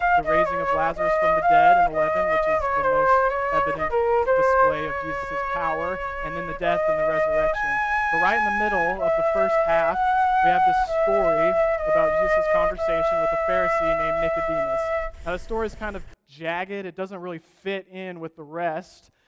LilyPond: \new Staff \with { instrumentName = "flute" } { \time 4/4 \tempo 4 = 127 f''8 dis''8 cis''4 dis''4 f''4 | dis''4. cis''8 c''4 cis''4 | dis''16 ais'8. c''4 cis''2~ | cis''2 dis''2 |
gis''2. e''4~ | e''4 fis''2 e''4~ | e''4 dis''2 e''4~ | e''1 | }